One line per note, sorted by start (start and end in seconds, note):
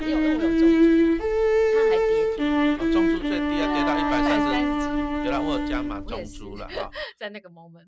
0.00 0.39 D#4
0.39 1.19 E4
1.19 2.38 A4
2.38 2.78 D4
2.80 3.20 E4
3.21 6.03 D4